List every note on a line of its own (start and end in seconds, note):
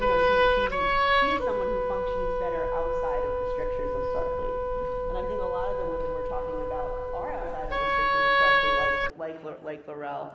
0.00 0.70 B4
0.70 1.40 C#5
1.40 7.68 B4
7.70 9.10 C#5